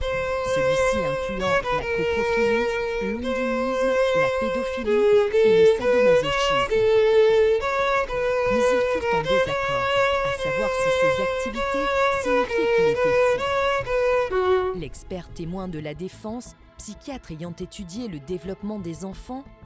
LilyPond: \new Staff \with { instrumentName = "violin" } { \time 4/4 \tempo 4 = 130 c''2. cis''8 b'8 | ais'2. c''4~ | c''2~ c''8 gis'4 a'8~ | a'8 b'4 cis''4 a'4.~ |
a'8 cis''4 b'2 ais'8 | c''8 cis''2 c''4.~ | c''4 cis''4. b'8 ais'4 | b'4 cis''4 b'4 fis'4 | }